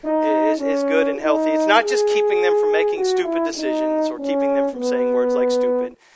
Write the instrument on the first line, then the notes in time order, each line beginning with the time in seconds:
horn
0.03 D#4
0.58 C#4
1.20 D#4
1.78 G#4
2.96 F#4
3.23 E4
3.56 D#4
4.16 C#4
4.72 B3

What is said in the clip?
is, is good and healthy. It's not just keeping them from making stupid decisions or keeping them from saying words like stupid.